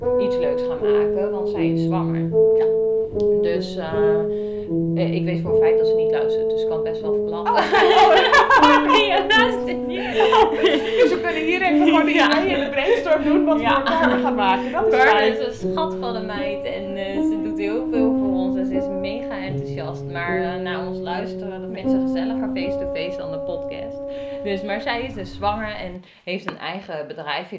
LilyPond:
\new Staff \with { instrumentName = "tuba" } { \time 4/4 \tempo 4 = 77 b4 gis4 e4 a4 | gis8 fis8 gis4 e4 a4~ | a4 gis4 a4 d'8 cis'8 | b4 a2 d'4 |
cis'4 d'8 cis'8 b4 a4 | fis4 cis'4 dis'4 c'4 | cis'4 cis4 fis2 | c'4 cis'2. | }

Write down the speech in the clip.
iets leuks gaan maken, want zij is zwanger. Ja. Dus ik weet voor een feit dat ze niet luistert, dus ik kan best wel verklappen. Oh, oh, je luistert niet. Dus we kunnen hier even gewoon Ja. in de brainstorm doen wat Ja. we voor elkaar gaan maken. Dat is fijn. is een schat van een meid en eh, ze doet heel veel voor ons en ze is mega enthousiast. Maar eh, naar ons luisteren, dat vindt ze gezelliger face-to-face dan de podcast. Dus, maar zij is dus zwanger en heeft een eigen bedrijfje.